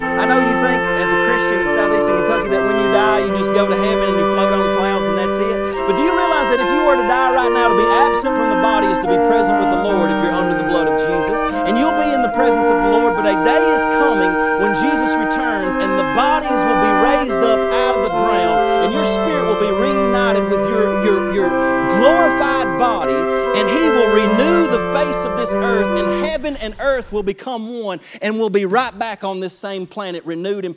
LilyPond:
<<
  \new Staff \with { instrumentName = "flute" } { \time 4/4 \tempo 4 = 73 a'4 c''4 d''4 e''4 | d''2. ais''4 | a''4 ais''4 a''4 f''4 | g''2 f''2 |
g''2. gis''4 | g''4 e''4 f''4 e''8 d''8~ | d''2 c''2 | e''2 d''2 | }
  \new Staff \with { instrumentName = "oboe" } { \time 4/4 a'2~ a'8 b'8 c''4 | b'2. c''4~ | c''4 d''4 c''4 ais'4~ | ais'4. c''16 d''16 c''4 ais'4~ |
ais'2. c''4 | d''4 c''2.~ | c''4 b'4 g'2 | c''2. b'4 | }
  \new Staff \with { instrumentName = "clarinet" } { \time 4/4 c'4 f'2 g'4~ | g'1 | f'2 dis'4 d'4 | dis'2. d'4 |
dis'1 | d'4 g'4 f'8 g'8 a'4 | g'4. f'8 e'2 | g'4 a'2 g'8 f'8 | }
  \new Staff \with { instrumentName = "bassoon" } { \time 4/4 f2 d4 c4 | g2. e'4 | f'4 ais4 c'4 ais8 gis8 | g8 f8 dis4 gis4 ais4 |
dis2 dis'4 c'4 | b4 c'8 b8 a4 g8 f8 | g2 c2 | c'8 b8 a8 g8 f4 g4 | }
>>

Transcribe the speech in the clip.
I know you think, as a Christian in southeastern Kentucky, that when you die, you just go to heaven and you float on clouds and that's it. But do you realize that if you were to die right now, to be absent from the body is to be present with the Lord if you're under the blood of Jesus? And you'll be in the presence of the Lord, but a day is coming when Jesus returns and the bodies will be raised up out of the ground and your spirit will be reunited with your, your, your glorified body and He will renew the face of this earth and heaven and earth will become one and we'll be right back on this same planet planet renewed and